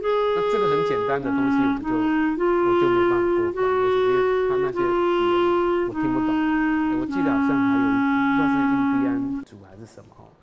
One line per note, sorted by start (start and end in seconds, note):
0.00 1.18 G#4
1.20 1.79 C#4
1.80 2.36 D#4
2.36 3.53 F4
3.53 4.71 F#4
4.73 5.90 F4
5.90 7.07 D#4
7.07 9.43 C#4